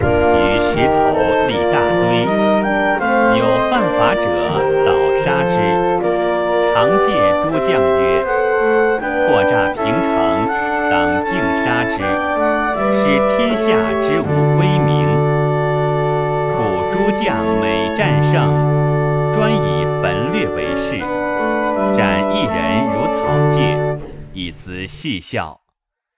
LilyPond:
<<
  \new Staff \with { instrumentName = "clarinet" } { \time 4/4 \tempo 4 = 80 ais'4. c''8 d''4 dis''8 g''8 | f''8 dis''8 d''4 c''2 | d''2 e''4 fis''4 | g''4 e''4 fis''4 a''4 |
g''8 fis''8 e''2 d''4~ | d''2. cis''4 | d''1 | fis''4 e''4. d''4. | }
  \new Staff \with { instrumentName = "flute" } { \time 4/4 f'4 g'8 a'8 ais'2 | c''4. ais'4. a'4 | ais'4 d''4 c''2 | b'4 a'2. |
d''2 cis''4 a'4~ | a'1~ | a'1 | b'2 a'2 | }
  \new Staff \with { instrumentName = "horn" } { \time 4/4 d'4 dis'4 f'4 dis'8 d'8 | c'4 d'8 f'8 g'4 f'4~ | f'4 g'8 d'8 g'4 a'4 | d'4 e'4 d'4 e'4 |
d'4 b'4 a'8 g'8 fis'4~ | fis'2. e'4 | fis'1 | d'2 cis'4 fis'4 | }
  \new Staff \with { instrumentName = "double bass" } { \time 4/4 ais4 dis4 ais8 f8 g4 | a4 ais4 dis4 f4 | ais4 b4 c'4 b8 a8 | b4 cis'4 d'4 cis'4 |
b8 a8 g4 a4 d4~ | d2 fis8 g8 a4 | d2. d'8 cis'8 | b8 a8 g4 a4 d4 | }
>>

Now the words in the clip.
于石头立大堆，有犯法者，倒杀之。常借诸将曰：“破诈平城，当尽杀之，使天下之无威名。”故诸将每战胜，专以焚掠为事，斩一人如草芥，以资戏笑。